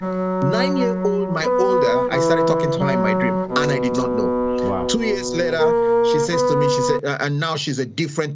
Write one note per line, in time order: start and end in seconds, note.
0.00 1.40 F#3
1.42 2.09 B3
2.09 2.78 E3
2.78 3.47 F#3
3.47 5.57 B2
5.57 6.27 A#3
6.30 6.99 B3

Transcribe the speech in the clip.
Nine year old, my older, I started talking to her in my dream, and I did not know. Wow. Two years later, she says to me, she said, uh, and now she's a different